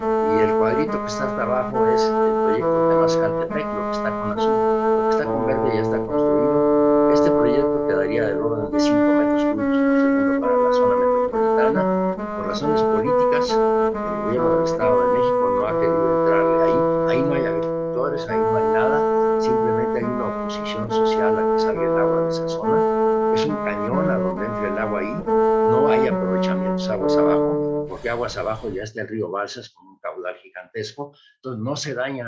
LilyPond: \new Staff \with { instrumentName = "bassoon" } { \time 4/4 \tempo 4 = 69 a4 gis4 a4 e4 | gis4 a4 a,4 d4~ | d2 d'4 cis'4 | b4 a8 fis8 gis8 a8 b8 a8 |
gis8 e8 b4 e2~ | e4 a2 gis4 | a4 e4 a4 gis8 fis8 | gis4 a4 fis4 d4 | }